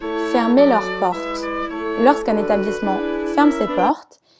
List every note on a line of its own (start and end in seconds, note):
0.00 0.55 A3
0.00 0.54 E4
0.00 1.12 A4
0.00 0.56 C#5
0.54 1.11 F#3
0.54 1.10 F#4
0.54 1.11 D5
1.11 1.67 G#3
1.11 2.24 E4
1.11 1.68 B4
1.11 1.39 E5
1.41 1.69 D5
1.69 2.24 A3
1.69 2.83 A4
1.69 2.25 C#5
2.24 2.80 D3
2.24 2.80 F#4
2.24 3.37 B4
2.81 3.37 D4
2.81 3.67 E4
2.81 3.37 G#4
3.37 3.64 C#4
3.37 3.64 A#4
3.37 3.77 E5
3.64 3.89 B3
3.64 3.89 D4
3.64 3.89 B4
3.77 3.89 G5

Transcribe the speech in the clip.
fermer leurs portes. Lorsqu'un établissement ferme ses portes,